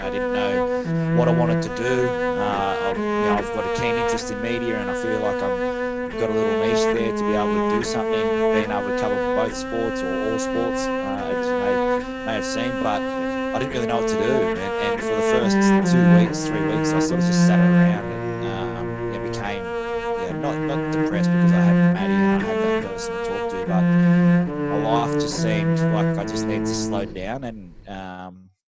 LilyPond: \new Staff \with { instrumentName = "cello" } { \time 4/4 \tempo 4 = 71 b4 e4 b4 ais8 gis8 | ais4 b2~ b16 a8.~ | a16 gis4 a4 b4 c'8.~ | c'4~ c'16 b4 c'4.~ c'16~ |
c'16 a4 ais8 a8 g8 f8 dis8.~ | dis16 f4 ais,4.~ ais,16 ais4 | dis4 f4 g8 a8 ais4 | f4 d4 e4 a,4 | }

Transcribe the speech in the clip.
I didn't know what I wanted to do. Uh, I, you know, I've got a keen interest in media and I feel like I'm got a little niche there to be able to do something, being able to cover both sports or all mm. sports, uh, as you may may have seen. But yeah. I didn't really know what to do. And, and for the first two weeks, three weeks, I sort of just sat around and, um, yeah, became, yeah, not not depressed because I had Maddie and I had that person to talk to, but mm. my life just seemed like I just needed to slow down and um,